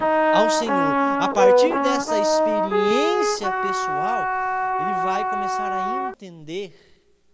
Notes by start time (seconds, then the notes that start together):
0.00 D#4
0.67 C#4
1.36 B3
1.72 C#4
2.06 D#4
2.70 G#4
3.43 F#4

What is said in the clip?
ao Senhor, a partir dessa experiência pessoal, ele vai começar a entender